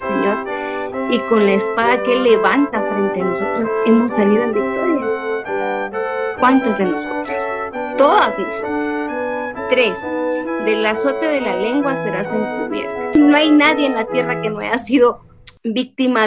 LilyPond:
<<
  \new Staff \with { instrumentName = "trumpet" } { \time 4/4 \tempo 4 = 132 c''4 d''4 e''2 | d''4 c''4 d''4 e''4 | c''4 d''4 e''4 fis''4 | g''4 fis''4 g''4 fis''4 |
e''4 g''8 fis''8 e''4 fis''4 | gis''4 a''2 gis''4 | fis''2 gis''4 fis''4 | e''2 dis''4 e''4 | }
  \new Staff \with { instrumentName = "horn" } { \time 4/4 g'2. a'4 | b'4 a'4 g'2 | a'4 g'2 a'4 | b'4 c''4 b'4 a'8 b'8 |
cis''4 b'4. a'4. | b'4 a'4 b'2 | cis''4 b'2~ b'8 a'8 | gis'4 cis''4 b'2 | }
  \new Staff \with { instrumentName = "trombone" } { \time 4/4 e'4 d'4 c'2 | g'8 f'8 e'4 d'4 c'8 d'8 | e'4 d'4 c'2 | d'4 a'4 d'8 e'8 fis'8 d'8 |
a'4 d'4 e'4 d'4~ | d'4 e'4 b4 e'4~ | e'4 dis'4 e'4 dis'4 | e'4 fis'8 gis'8 a'4 gis'4 | }
  \new Staff \with { instrumentName = "tuba" } { \time 4/4 c'4 b4 c'4 a4 | g4 a4 b4 c'8 b8 | a4 b4 c'4 a4 | g4 a4 b8 cis'8 d'4 |
cis'4 b4 cis'4 d'4 | b4 cis'4 dis'4 e'4 | a4 b4 e4 b4 | cis'8 b8 ais4 b4 e4 | }
>>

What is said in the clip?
Señor y con la espada que levanta frente a nosotras hemos salido en victoria? ¿Cuántas de nosotras? Todas nosotras. Tres, del azote de la lengua serás encubierta. No hay nadie en la tierra que no haya sido víctima